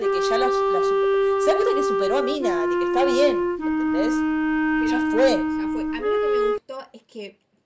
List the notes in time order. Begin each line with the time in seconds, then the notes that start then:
0.00 G4
2.38 F4
3.58 D#4
5.98 G#4